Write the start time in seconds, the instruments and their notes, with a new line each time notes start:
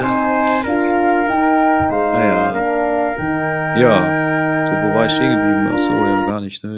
0.00 tuba C4, horn D#4, trumpet C5, flute G#5
0.63 tuba D4, horn F4, trumpet A#4, flute F5
1.25 horn D#4, tuba D#4, flute G5
1.89 tuba G#3, trumpet C5, flute F5
2.51 tuba A#3, horn D4, trumpet A#4
3.17 tuba D#3, horn D#4, flute G5
5.07 tuba D#4
5.69 tuba D4, horn F4, flute A#5